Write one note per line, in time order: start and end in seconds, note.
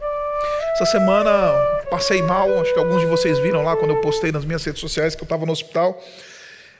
0.00 0.60 D5
0.60 1.19 E5
1.19 1.81 D5
1.84 2.46 C#5
2.46 3.69 B4
3.69 4.30 A4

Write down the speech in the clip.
Essa semana passei mal, acho que alguns de vocês viram lá quando eu postei nas minhas redes sociais que eu estava no hospital.